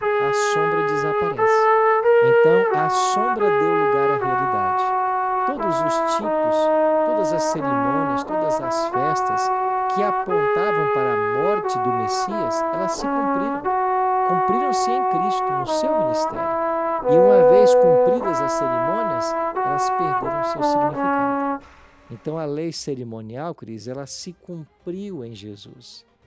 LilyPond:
\new Staff \with { instrumentName = "trombone" } { \time 4/4 \tempo 4 = 89 gis'2 a'4 ais'4 | fis'4 gis'4~ gis'16 fis'4.~ fis'16~ | fis'16 e'4 dis'2 cis'8.~ | cis'16 dis'8 e'8 fis'2 gis'8.~ |
gis'4~ gis'16 fis'4 e'4 cis'8.~ | cis'16 fis'2. dis'8.~ | dis'16 e'4 b4.~ b16 e'4~ | e'4 fis'4 e'8 d'8 cis'4 | }